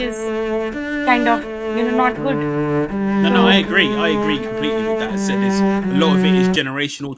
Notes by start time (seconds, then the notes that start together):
0.00 A3
0.73 D4
1.42 A3
2.16 D3
2.89 G3
3.65 G#3
4.36 A3
5.09 G3
5.82 F#3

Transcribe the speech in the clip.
is kind of you know not good No, so, no, I agree. I agree completely with that. I said there's a lot of it is generational